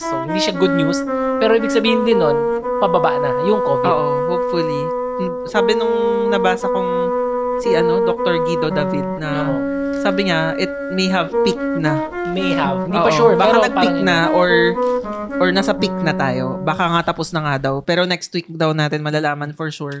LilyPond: \new Staff \with { instrumentName = "bassoon" } { \time 4/4 \tempo 4 = 114 e'8 dis'8 cis'4 c'4 cis'8 b8 | ais4 b2.~ | b2~ b8 ais4.~ | ais8 b2 ais4 b8~ |
b8 fis4 cis'2~ cis'8~ | cis'4. ais8 cis'8 dis'8 f'8 cis'8 | fis8 gis8 ais8 b8 cis'4 dis'8 ais8 | b8 gis8 cis'8 cis8 fis2 | }